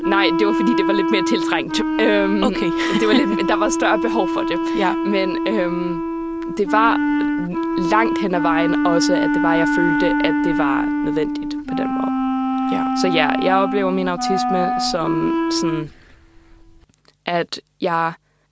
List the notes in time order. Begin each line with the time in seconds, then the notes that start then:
0.00 E4
1.65 D#4
2.50 E4
6.63 D4
7.51 E4
8.30 D4
11.65 C4
14.13 B3
15.00 E4